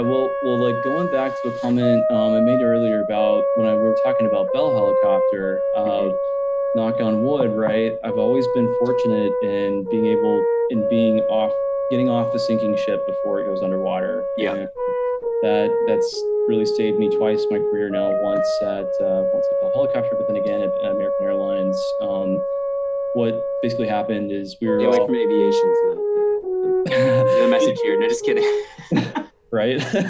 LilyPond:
\new Staff \with { instrumentName = "horn" } { \time 4/4 \tempo 4 = 67 cis''2 dis''4. cis''8~ | cis''4 c''4 cis''2~ | cis''4 b'2 ais'4 | cis''1~ |
cis''8 b'8 ais'4 gis'2 | dis''4 cis''2.~ | cis''2.~ cis''8 b'8 | ais'4 gis'8 fis'8 c''4 ais'8 gis'8 | }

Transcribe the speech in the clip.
Well, well, like going back to a comment um, I made earlier about when I we were talking about Bell helicopter. Uh, mm-hmm. Knock on wood, right? I've always been fortunate in being able in being off, getting off the sinking ship before it goes underwater. Yeah, and that that's really saved me twice my career now. Once at uh, once at Bell Helicopter, but then again at, at American Airlines. Um, what basically happened is we were Get away all, from aviation's the, the the message here. No, just kidding. right.